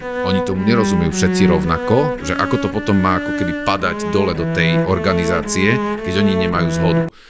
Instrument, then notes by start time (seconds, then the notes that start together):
cello
0.00 B3
0.56 G3
1.11 F#3
1.63 B3
2.20 C#4
2.73 D4
3.80 G#3
4.37 E3
4.88 A3
5.44 G#3
5.98 A3
6.54 E3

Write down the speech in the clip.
oni tomu nerozumejú všetci rovnako, že ako to potom má ako keby padať dole do tej organizácie, keď oni nemajú zhodu.